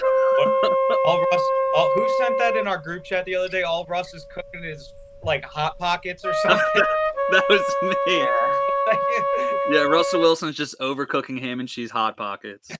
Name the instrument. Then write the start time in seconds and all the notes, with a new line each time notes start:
saxophone
0.00 C5
2.67 C#5
6.23 D#5
7.14 C#5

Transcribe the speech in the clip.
all Russ, all who sent that in our group chat the other day? All Russ is cooking his like hot pockets or something. that was me. Yeah. yeah, Russell Wilson's just overcooking ham and cheese hot pockets.